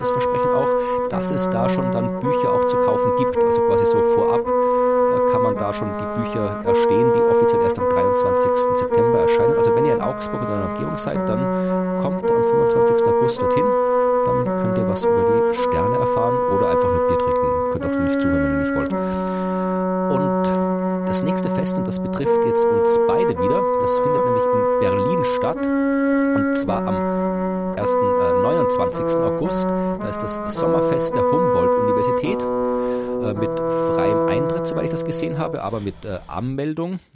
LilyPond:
\new Staff \with { instrumentName = "bassoon" } { \time 4/4 \tempo 4 = 54 b4 fis4 b4 ais4 | b4 gis4 ais4 b4 | ais4 gis4 fis4 ais4 | b4 fis8 ais8 b2 |
cis'4 fis2. | ais4 b2 cis'4 | fis4 b4 e8 fis8 gis8 e8 | b4 b,4 e2 | }